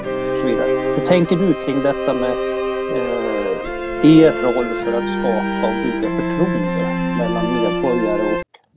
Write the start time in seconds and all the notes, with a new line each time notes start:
0.00 C3 D#4 G4 C5
1.23 C4 G4 C5 D#5
3.06 A#3
3.64 A3 F4 F5
4.81 G3 A#4 G5
5.42 E4
6.02 F3 C5 A5
6.64 C4
7.23 F4 D5
7.84 C5